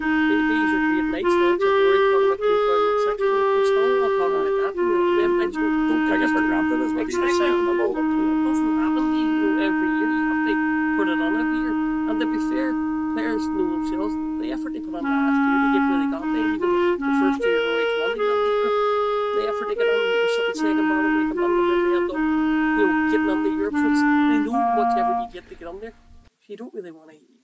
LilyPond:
\new Staff \with { instrumentName = "clarinet" } { \time 4/4 \tempo 4 = 76 dis'4. f'8 g'4 gis'4 | g'2 f'4 dis'4~ | dis'4 f'4 dis'2~ | dis'1~ |
dis'2. cis'4~ | cis'8 dis'8 f'8 cis'8 ais'4 gis'4~ | gis'4 ais'4 dis'4 f'4 | dis'2 d'4 ais4 | }